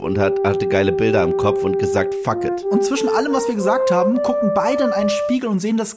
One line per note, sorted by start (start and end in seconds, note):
0.00 2.30 G4
2.30 2.61 F4
2.61 2.92 G4
2.94 3.24 A4
3.25 3.56 A#4
3.57 4.13 C5
4.13 5.37 D5